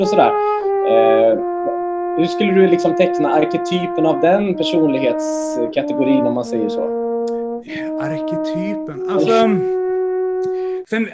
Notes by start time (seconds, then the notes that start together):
0.01 G#4
0.61 G4
1.27 F4
4.47 D#4
5.76 D4
6.37 A#3
7.67 D#4
8.94 F#4